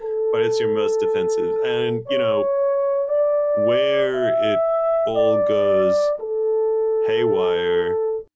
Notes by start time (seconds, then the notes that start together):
0.00 A4
2.05 C#5
3.08 D5
4.13 E5
5.15 D5
6.19 A4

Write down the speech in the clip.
but it's your most defensive. And, you know, where it all goes haywire